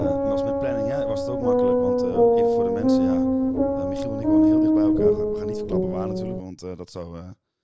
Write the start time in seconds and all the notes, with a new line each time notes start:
0.00 C#4
1.41 B3
2.14 A#3
2.82 C4
3.56 C#4
4.23 D#4
4.97 G#3
5.70 F#3